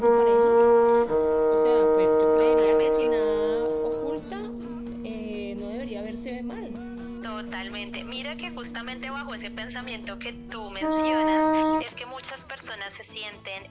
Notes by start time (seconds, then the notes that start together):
0.00 A#3
1.08 D#3
4.19 A#3
10.80 D#4